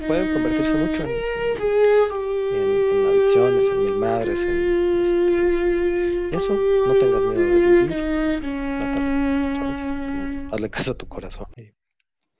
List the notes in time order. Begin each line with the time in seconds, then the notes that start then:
0.00 D#4
1.04 A#4
1.57 G#4
2.10 G4
4.22 F4
6.33 G4
7.35 F4
7.89 D#4
8.41 C#4